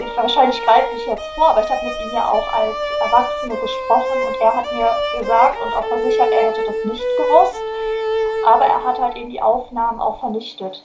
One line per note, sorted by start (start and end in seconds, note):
0.00 1.17 A#4
1.17 2.33 D#5
2.33 3.50 D5
3.50 4.63 C5
4.63 5.22 D5
5.23 5.52 C5
5.54 5.81 A#4
5.81 6.98 A4
6.98 7.52 B4
7.52 9.27 A4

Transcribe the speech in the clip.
ich, wahrscheinlich greife ich jetzt vor, aber ich habe mit ihm ja auch als Erwachsene gesprochen und er hat mir gesagt und auch versichert, er hätte das nicht gewusst. Aber er hat halt eben die Aufnahmen auch vernichtet,